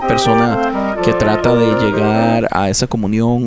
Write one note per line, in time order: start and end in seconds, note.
0.00 0.24 C4
0.00 0.47 G4
0.00 0.24 D#5
0.00 0.47 G5
0.24 0.47 A#3
0.24 0.48 D5
0.47 0.71 A3
0.47 0.93 C4
0.47 0.72 C5
0.47 0.70 F5
0.72 0.96 G3
0.72 0.95 A#4
0.72 0.95 D#5
0.93 1.42 F3
0.93 1.89 F4
0.93 1.43 A4
0.93 1.19 D5
1.19 1.41 D#5
1.41 1.66 A#3
1.41 2.38 A#4
1.41 1.89 D5
1.69 1.90 C4
1.89 2.12 D#4
1.89 2.12 G4
1.89 2.13 C5
2.12 2.36 C4
2.12 2.38 D#4
2.12 2.25 D5
2.27 2.39 D#5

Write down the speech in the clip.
persona que trata de llegar a esa comunión